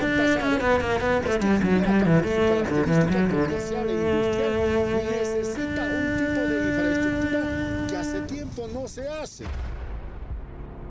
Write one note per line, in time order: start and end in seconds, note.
0.00 0.40 D4
0.40 0.60 C#4
0.60 0.80 B3
0.80 1.00 A#3
1.00 1.21 B3
1.26 1.40 A3
1.40 1.61 G3
1.63 1.83 F#3
1.85 2.05 G3
2.05 2.23 E3
2.23 2.64 A3
2.69 2.87 D3
2.87 3.08 E3
3.09 3.30 F#3
3.30 3.49 D3
3.49 5.55 A3
5.56 8.25 D4